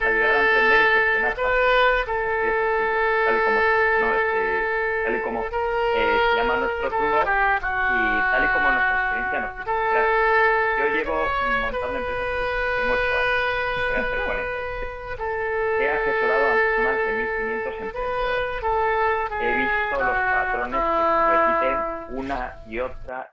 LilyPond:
\new Staff \with { instrumentName = "oboe" } { \time 4/4 \tempo 4 = 87 a'2 b'4 a'4~ | a'1 | ais'2 a'8 g'8 fis'4~ | fis'2 a'2 |
cis''4 b'2.~ | b'2 a'2~ | a'2 b'4 a'4 | gis'4 fis'4 e'2 | }